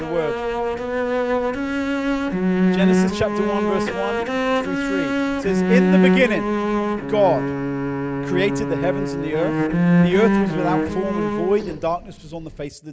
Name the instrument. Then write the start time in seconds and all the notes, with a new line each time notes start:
cello
0.00 A#3
0.78 B3
1.54 C#4
2.31 F#3
3.09 G#3
3.90 A#3
4.26 C4
4.64 C#4
5.45 F#3
6.20 G#3
7.00 C#3
9.32 D#3
9.72 F3
10.12 G3
10.48 D#3
10.88 G#3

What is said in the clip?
the word. Genesis chapter 1, verse 1 through 3 says, In the beginning, God created the heavens and the earth. The earth was without form and void, and darkness was on the face of the